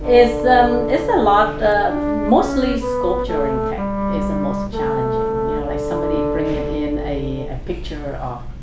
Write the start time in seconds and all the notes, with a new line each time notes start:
0.00 D3
1.87 D4
2.35 C#4
2.79 B3
3.27 A3
3.75 G3
4.71 A3
5.62 D3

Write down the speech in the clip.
It's um it's a lot. Uh, mostly sculpturing cake is the most challenging. You know, like somebody bringing in a, a picture of